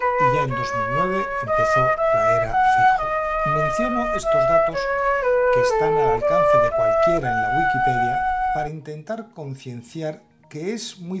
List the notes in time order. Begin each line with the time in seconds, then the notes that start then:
0.00 B4
0.49 C#5
1.47 D#5
1.96 E5
2.51 F#5
2.97 D#5
4.22 E5
4.72 C#5
5.22 B4
5.70 A4
6.20 D5
6.70 E5
7.21 F#5